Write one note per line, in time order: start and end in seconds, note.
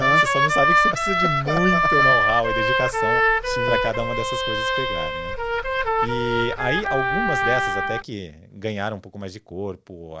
0.00 0.24 D5
0.24 0.48 C#5
0.48 0.94 D5
0.94 1.43 E5
1.47 2.43 D5
2.43 2.92 C5
2.92 3.41 A4
3.43 3.92 B4
3.92 5.37 C5
5.37 5.62 A#4
5.63 5.84 C5
5.84 6.07 A4
6.07 6.55 A#4
6.57 6.82 G#4
6.83 8.02 G4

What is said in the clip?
Aham. Você só não sabe que você precisa de muito know-how e dedicação para cada uma dessas coisas pegarem. né? E aí, algumas dessas até que ganharam um pouco mais de corpo.